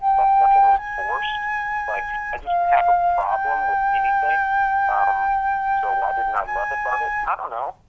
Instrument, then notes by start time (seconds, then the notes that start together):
flute
0.00 G5
0.77 G#5
2.45 F5
3.24 G5
6.45 G#5